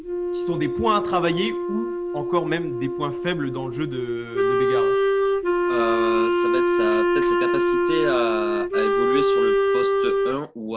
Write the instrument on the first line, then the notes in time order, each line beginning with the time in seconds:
clarinet
0.00 F4
4.34 G4
5.42 F4
8.70 G4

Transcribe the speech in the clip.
qui sont des points à travailler ou encore même des points faibles dans le jeu de, de Bégara euh, ça va être sa, peut-être sa capacité à, évoluer sur le poste 1 ou